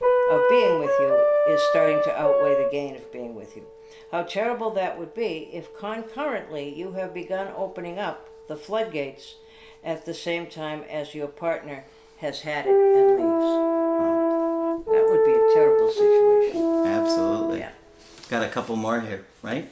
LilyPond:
\new Staff \with { instrumentName = "horn" } { \time 4/4 \tempo 4 = 109 b'4. cis''8 d''2 | cis''4 a'2.~ | a'1~ | a'1~ |
a'1~ | a'2. g'4 | e'2. a'4~ | a'4 gis'4 e'2 | }